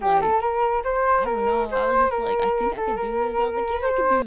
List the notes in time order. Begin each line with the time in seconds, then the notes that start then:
0.01 G4
0.21 A4
0.40 A#4
0.84 C5
1.25 A#4
1.71 C5
2.10 A#4
2.77 A4
2.96 A#4
3.81 C5